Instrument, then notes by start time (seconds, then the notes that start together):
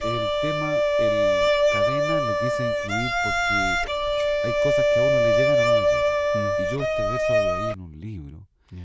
violin
0.00 D5
2.89 F5
3.87 D5
6.79 D#5